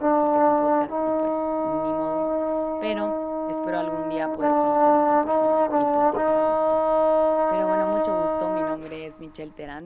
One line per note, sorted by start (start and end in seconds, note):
0.00 0.87 D4
0.87 4.39 D#4
4.39 5.25 D4
5.25 5.70 D#4
5.70 6.14 D4
6.15 8.80 D#4